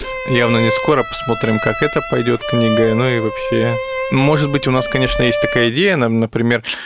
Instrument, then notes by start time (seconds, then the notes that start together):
violin
0.03 C5
0.96 E5
2.41 D5
2.84 C5
4.75 D5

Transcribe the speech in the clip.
явно не скоро. Посмотрим, как это пойдет книга. Ну и вообще. Может быть, у нас, конечно, есть такая идея, нам, например,